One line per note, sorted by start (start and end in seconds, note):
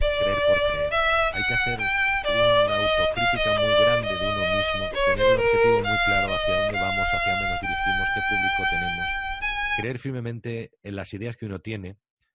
0.01 0.90 D5
0.90 1.32 E5
1.32 1.77 F#5
1.78 2.23 G5
2.24 2.67 D5
2.67 3.12 D#5
3.16 3.36 F5
3.36 3.57 D#5
3.57 4.02 D5
4.02 4.92 D#5
4.94 5.16 C#5
5.17 5.37 C5
5.37 5.82 A#4
5.84 6.27 F5
6.27 6.72 D#5
6.73 7.62 F5
7.62 9.41 G5
9.41 9.83 G#5